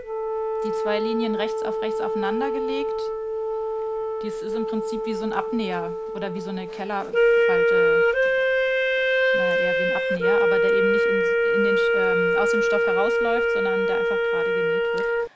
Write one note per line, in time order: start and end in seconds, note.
0.00 7.12 A4
7.12 8.13 A#4
8.13 10.16 C5
10.19 15.27 A#4